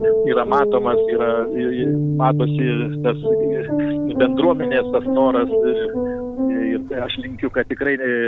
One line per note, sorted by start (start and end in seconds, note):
0.00 0.45 A3
0.45 0.89 G#3
0.89 1.79 A3
1.79 3.23 D3
3.23 3.67 A3
3.68 4.13 D4
4.14 4.59 C4
4.59 5.03 B3
5.05 5.49 C4
5.49 5.93 A3
5.93 6.37 B3
6.37 6.81 C4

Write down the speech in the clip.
yra matomas, yra, matosi tas bendruomenės tas noras ir aš linkiu, kad tikrai